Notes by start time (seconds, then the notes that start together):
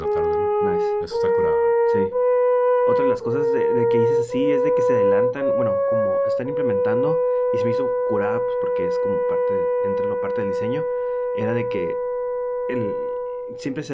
0.00 G#4
1.10 A#4
2.11 B4
3.21 A#4
4.29 B4
5.35 C#5
6.43 B4